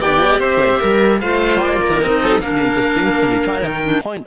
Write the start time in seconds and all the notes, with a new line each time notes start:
0.00 B3 G4 D5 G5
0.39 C4 C5 E5
0.79 G3 A#4
1.20 A3 F4 C5 F5
1.61 A#3 D5
1.81 A#4
2.02 C4 D#4 D#5
2.22 A4
2.40 A#3 D4 A#4 F5
3.59 D#3 D#4 G5
3.84 D4